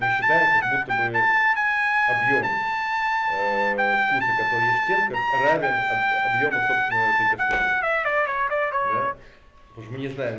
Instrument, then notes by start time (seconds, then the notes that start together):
trumpet
0.00 G5
0.21 A5
0.61 F#5
0.88 G5
1.13 A5
1.55 G#5
2.42 A5
3.77 G5
4.20 A5
5.13 A#5
5.61 G5
6.51 F#5
6.90 A5
7.38 F#5
7.82 E5
8.04 D5
8.26 C#5
8.50 D5
8.71 C#5